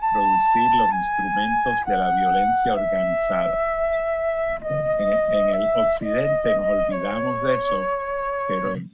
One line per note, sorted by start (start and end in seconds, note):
0.00 0.91 A5
0.91 1.83 G#5
1.84 2.74 F#5
2.74 4.59 E5
4.61 5.52 D#5
5.52 5.98 E5
6.00 6.91 D#5
6.91 8.75 C#5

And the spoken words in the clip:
producir los instrumentos de la violencia organizada. En, en el occidente nos olvidamos de eso, pero en,